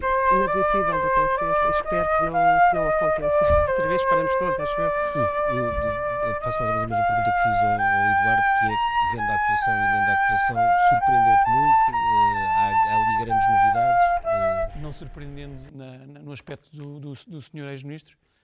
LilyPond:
\new Staff \with { instrumentName = "flute" } { \time 4/4 \tempo 4 = 131 c''4 d''4 c''4 d''4 | dis''4 f''4 dis''4 d''4 | c''2 d''2~ | d''2 dis''4 f''4~ |
f''4 g''2 ais''4 | gis''4 g''2 f''4 | g''4 a''4 ais''4 a''4~ | a''4 g''4 f''4 e''4 | }